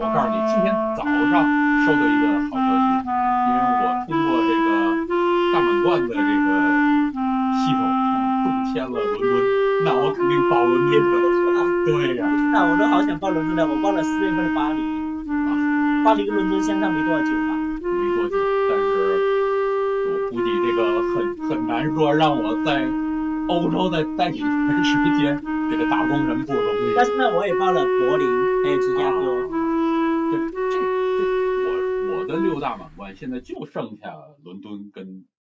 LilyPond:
\new Staff \with { instrumentName = "clarinet" } { \time 4/4 \tempo 4 = 59 a4 d'4. c'8 b4 | e'4 f'4 d'4 c'4~ | c'8. gis'16 g'4 f'2 | d'4 dis'2 d'4 |
dis'4. f'8 g'2 | f'4 dis'2. | d'4 dis'4 gis'4 fis'4~ | fis'4 e'4 fis'4.~ fis'16 e'16 | }